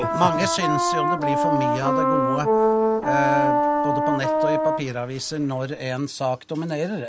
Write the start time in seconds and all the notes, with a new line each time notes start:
0.00 E4
0.60 F4
1.19 D4
1.82 C4
2.42 A3
3.03 D4
4.21 D#4